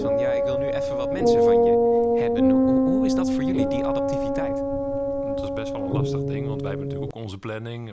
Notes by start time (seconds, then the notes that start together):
0.00 C#4
1.20 A#3
2.36 C4
3.56 C#4
5.92 C#3